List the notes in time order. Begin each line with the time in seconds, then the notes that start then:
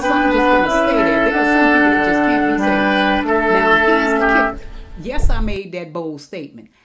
0.00 B3 D4 B4 G5
0.36 F#5
0.66 C#4 E4 E5
0.96 A4
1.30 D4 F#5
1.96 D3
2.56 G3 B4 G5
3.22 A3 A4 E5
3.88 C#4
4.20 G4